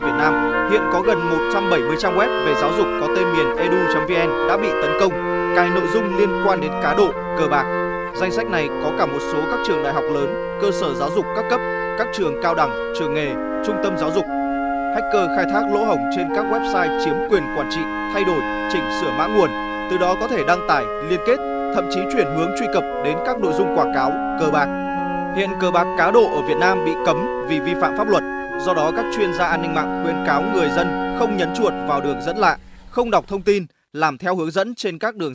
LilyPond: <<
  \new Staff \with { instrumentName = "flute" } { \time 4/4 \tempo 4 = 59 ais'8 c''8 cis''4 dis''4 cis''8 c''8 | cis''8 dis''8 c''4 ais'4 c''4 | cis''2 c''2 | cis''4 dis''4 f''2 |
g''4 gis''2. | dis''4 f''2 fis''4 | gis''4 a''2 gis''4~ | gis''4 fis''2. | }
  \new Staff \with { instrumentName = "oboe" } { \time 4/4 f'4 ais'4 c''4 ais'8 a'8 | ais'8 c''8 a'4 ais'8 dis''8 a'4 | ais'2. a'4 | ais'4 gis'2. |
ais'4 c''2.~ | c''4 cis''2.~ | cis''1~ | cis''8 b'8 ais'2. | }
  \new Staff \with { instrumentName = "clarinet" } { \time 4/4 d'8 dis'8 f'4 fis'8 f'4 dis'8 | f'8 fis'8 f'4. ais8 f'4~ | f'1~ | f'4 dis'4 cis'2~ |
cis'4 dis'2. | gis'2. cis'4~ | cis'4 fis'2. | f'4 cis'2. | }
  \new Staff \with { instrumentName = "bassoon" } { \time 4/4 ais,4 ais4 a4 ais4 | dis4 f4 fis4 f4 | ais,8 c8 cis8 dis8 f2 | ais4 c'4 cis'2 |
ais4 gis2.~ | gis4 cis'4. b8 ais8 gis8 | fis8 f8 fis8 gis8 ais8 b8 cis'4 | cis4 fis2. | }
>>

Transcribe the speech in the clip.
Việt Nam, hiện có gần 170 trang web về giáo dục có tên miền edu.vn đã bị tấn công, cài nội dung liên quan đến cá độ, cờ bạc. Danh sách này có cả một số các trường đại học lớn, cơ sở giáo dục các cấp, các trường cao đẳng, trường nghề, trung tâm giáo dục. Hacker khai thác lỗ hổng trên các website chiếm quyền quản trị, thay đổi, chỉnh sửa mã nguồn, từ đó có thể đăng tải, liên kết, thậm chí chuyển hướng truy cập đến các nội dung quảng cáo, cờ bạc. Hiện cờ bạc cá độ ở Việt Nam bị cấm vì vi phạm pháp luật. Do đó các chuyên gia an ninh mạng khuyên cáo người dân không nhấn chuột vào đường dẫn lạ, không đọc thông tin, làm theo hướng dẫn trên các đường